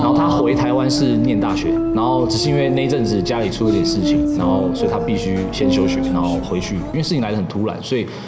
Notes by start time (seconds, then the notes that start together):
0.00 D4
1.63 E4
2.37 F4
3.60 E4
4.00 D4
4.40 C4
4.76 A#3
5.60 C4